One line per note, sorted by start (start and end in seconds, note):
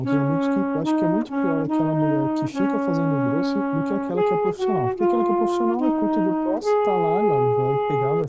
0.00 0.82 C#4
0.82 1.23 D#4
1.27 1.66 C#4
1.66 2.48 D#4
2.50 4.12 C#4
4.12 4.54 G#4
4.54 4.95 F#4
4.95 5.76 F4
5.76 6.59 D#4
6.61 8.24 G#4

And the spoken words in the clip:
outros amigos, que eu acho que é muito pior aquela mulher que fica fazendo doce do que aquela que é profissional. Porque aquela que é profissional é curta e grossa, tá lá, ela vai pegar, vai